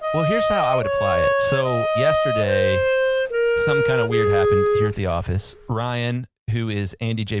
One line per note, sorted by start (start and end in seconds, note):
0.00 0.81 D#5
0.81 1.63 C#5
1.63 2.45 D#5
2.45 3.27 C5
3.30 4.09 A#4
4.09 4.91 G#4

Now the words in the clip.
Well, here's how I would apply it. So yesterday, something kind of weird happened here at the office. Ryan, who is Andy J.